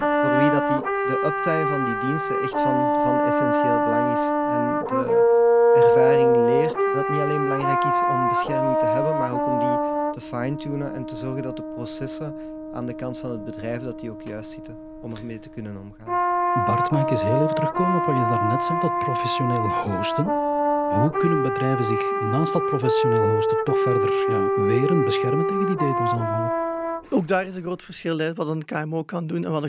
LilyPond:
\new Staff \with { instrumentName = "trombone" } { \time 4/4 \tempo 4 = 71 d'4 g'2 d'4~ | d'4.~ d'16 c'16 ais2 | g'4 f'4 dis'4 d'4 | dis'1~ |
dis'2. f'4 | dis'4 f'2~ f'8 e'8 | d'4 g'2 a'4 | g'2~ g'8 f'8 e'4 | }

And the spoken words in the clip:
voor wie dat die, de uptime van die diensten echt van, van essentieel belang is. En de ervaring leert dat het niet alleen belangrijk is om bescherming te hebben, maar ook om die te fine-tunen en te zorgen dat de processen aan de kant van het bedrijf dat die ook juist zitten, om ermee te kunnen omgaan. Bart, mag ik eens heel even terugkomen op wat je daarnet zei, dat professioneel hosten. Hoe kunnen bedrijven zich naast dat professioneel hosten toch verder ja, weren, beschermen tegen die DDoS-aanvallen? Ook daar is een groot verschil, hè, wat een KMO kan doen en wat een